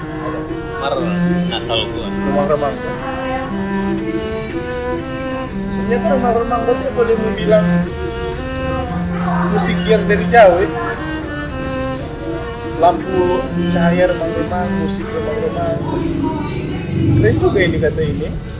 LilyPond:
\new Staff \with { instrumentName = "cello" } { \time 4/4 \tempo 4 = 120 dis4 ais4 f4 ais,4 | g4 a8 b8 c'4 g4 | a4 b4 c'4 g4~ | g8. c'4 gis8 g8 f4 ais16~ |
ais8. c'4 f2~ f16~ | f4 ais4 dis'8 d'8 c'4 | ais2 c'4 f4 | ais8 a8 g4 a4 d4 | }